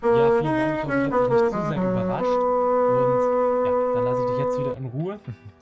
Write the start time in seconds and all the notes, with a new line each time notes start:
0.02 A#3
0.43 D#4
0.87 C#4
1.10 B3
1.29 A#3
1.51 G#3
1.75 F#3
2.16 B3